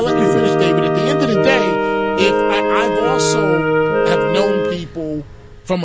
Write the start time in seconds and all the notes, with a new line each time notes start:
0.00 D#3 A#3 G4 D#5
1.29 G3 D#4 A#4
2.17 G#3 C5
2.60 G#4
3.01 D#3 A#4
3.46 A#4
3.89 G#3 C5
4.31 G#4